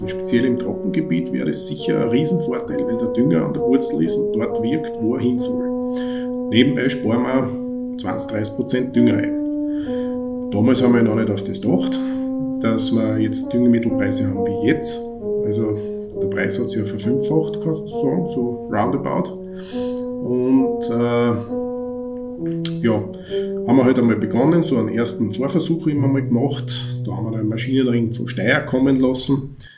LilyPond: \new Staff \with { instrumentName = "tuba" } { \time 4/4 \tempo 4 = 67 fis2 ais4 b4 | ais8 gis8 ais4 b2~ | b4 cis'4 d'4 b4 | g4 c'2 cis'8 c'8 |
ais4 gis4 g4 gis4 | ais4 fis4 b4 ais4 | b4 e8 fis8 g4 fis4~ | fis4 b,2. | }